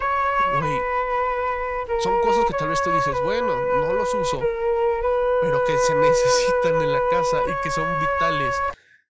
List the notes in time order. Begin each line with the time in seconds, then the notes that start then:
0.00 C#5
0.61 B4
1.88 A#4
2.51 C#5
3.12 B4
4.40 A#4
5.01 B4
7.46 C#5